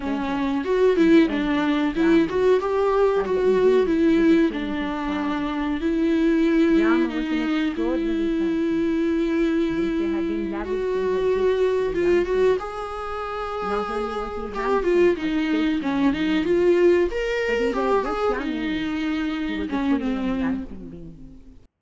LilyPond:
\new Staff \with { instrumentName = "viola" } { \time 4/4 \tempo 4 = 93 cis'4 fis'8 e'8 d'4 e'8 fis'8 | g'4 fis'4 e'4 d'4~ | d'4 e'2 dis'4 | e'1~ |
e'8 fis'2 f'8 fis'8 gis'8~ | gis'2~ gis'8 g'8 f'8 dis'8~ | dis'8 cis'8 dis'8 f'4 ais'4 g'8 | gis'8 dis'2 cis'8 c'4 | }